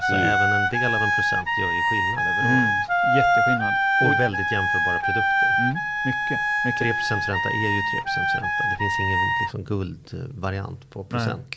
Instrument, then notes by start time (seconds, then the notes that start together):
clarinet
0.00 F#5
0.71 G#5
1.45 A#5
2.15 G#5
2.87 F5
3.58 G5
4.32 G#5
5.01 G5
5.73 G#5
7.31 A#5
8.04 G5
8.41 G#5
8.78 A#5